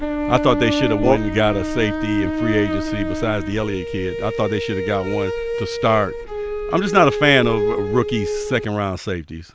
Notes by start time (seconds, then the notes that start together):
0.00 D4
1.14 D#4
3.56 A#4
6.26 G#4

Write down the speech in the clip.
I thought they should have well, went and got a safety and free agency besides the Elliott kid. I thought they should have got one to start. I'm just not a fan of rookie second round safeties.